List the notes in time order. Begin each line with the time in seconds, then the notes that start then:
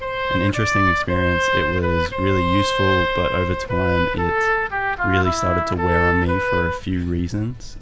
0.00 C5
0.53 D5
1.08 C5
1.82 B4
2.11 C5
3.69 B4
4.17 A4
4.70 G4
4.98 F4
5.23 E4
5.77 A4
6.27 B4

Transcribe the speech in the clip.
an interesting experience. It was really useful, but over time, it really started to wear on me for a few reasons.